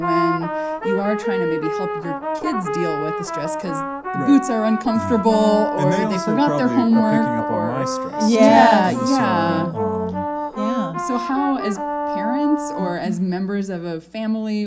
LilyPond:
\new Staff \with { instrumentName = "trombone" } { \time 4/4 \tempo 4 = 148 f'4 dis'4 ais'8 gis'8 ais'4 | gis'4 cis'8 dis'8 f'16 fis'16 gis'4. | e'8 dis'8 cis'4 fis'2 | e'4 d'2 e'4~ |
e'4 d'2 c'4 | d'8 c'8 d'4 c'2 | a4 d'4 c'4 f'4 | fis'8 g'8 d'2. | }